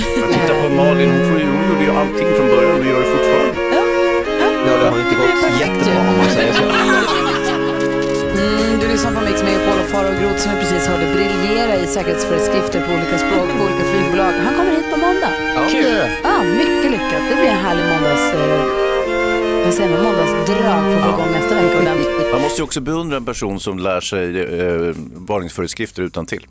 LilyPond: <<
  \new Staff \with { instrumentName = "violin" } { \time 4/4 \tempo 4 = 85 cis''2. c''4 | dis''4 cis''4 dis''4 f''4 | dis''2 cis''2~ | cis''4 dis''4 f''2~ |
f''4 dis''4 f''4 gis''4~ | gis''4 g''4. gis''8 ais''4 | gis''4 g''8 f''8 dis''4 f''8 dis''8 | d''4 dis''4 f''4 d''4 | }
  \new Staff \with { instrumentName = "violin" } { \time 4/4 ais'4 gis'4 ais'4 gis'4 | c''4 ais'4 gis'8 fis'8 f'4 | ais'4 gis'8 fis'8 e'2 | gis'1~ |
gis'2. cis''4 | ais'1 | c''4 d''4 c''2 | ais'2 c''4. ais'8 | }
  \new Staff \with { instrumentName = "viola" } { \time 4/4 f'2 dis'4. f'8 | fis'4 f'4 dis'4 cis'4~ | cis'4 c'4 gis2 | cis'4 dis'4 cis'2~ |
cis'4 gis4 cis'8 dis'8 f'4~ | f'4 dis'2 f'4 | dis'4 d'4 g'4 f'4~ | f'4 g'4 f'2 | }
  \new Staff \with { instrumentName = "cello" } { \time 4/4 ais4 f4 g4 gis4 | a4 ais4 c'4 cis'4 | fis4 gis4 cis2 | cis'4 c'4 cis'2~ |
cis'4 c'4 cis'4 cis4 | d'4 dis'2 d'4 | c'4 b4 c'8 ais8 a4 | ais8 gis8 g4 a4 ais4 | }
>>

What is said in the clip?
Men titta på Malin, hon, får ju, hon gjorde ju allting från början och gör det fortfarande. Ja det har ju inte det gått jättebra ju. om man säger så. Mm, du lyssnar på Mix Megapol och Farao Groth som vi precis hörde briljera i säkerhetsföreskrifter på olika språk på olika flygbolag. Han kommer hit på måndag. Yeah. Ja, mycket lyckat. Det blir en härlig måndags... Eh, vad säger man? Måndagsdrag för att få Ja. igång nästa vecka ordentligt. Man måste ju också beundra en person som lär sig eh, varningsföreskrifter utan till.